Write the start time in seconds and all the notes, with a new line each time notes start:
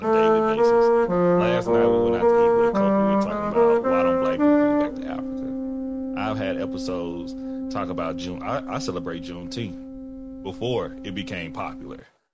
0.01 A3
0.56 A#3
1.07 F3
1.65 A#2
2.19 A#3
2.72 G3
3.27 G#3
3.53 A#3
3.83 C4
4.37 D4
4.89 C4